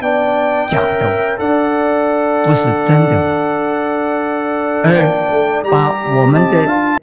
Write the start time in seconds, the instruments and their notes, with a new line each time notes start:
0.00 tuba B3, trombone D4, horn D5, trumpet G5
0.70 tuba C#4, trombone A#4, horn E5
1.37 tuba D4, trombone A4, horn D5, trumpet F#5
4.94 tuba A#3, trombone D4, trumpet G5
5.30 tuba A3
5.62 tuba G3, trombone G4, trumpet A#5
6.34 tuba C4, horn D#5, trumpet A5
6.63 tuba D4, trombone F4, horn F5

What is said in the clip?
假的我，不是真的我，而把我们的